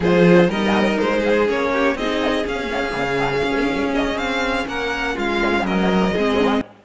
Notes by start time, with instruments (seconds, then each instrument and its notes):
0.00 cello F3, viola F4, violin G#4 C5
0.47 cello G3, viola D#4, violin A#4 D#5
0.98 cello G#3, violin C5
1.20 violin G#4
1.47 cello A#3, viola C#4, violin C#5
1.72 violin G4
1.95 cello C4, viola D#4, violin G#4 D#5
2.44 viola C#4, cello C#4, violin F5
2.92 cello C#3
3.43 cello C#4
3.94 violin D#5
4.15 cello C4, violin F5
4.67 cello A#3, violin A#4 F#5
5.14 cello G#3, violin F4 F5
5.61 cello F#3, violin A#4 D#5
6.13 cello G#3, viola C4, violin G#4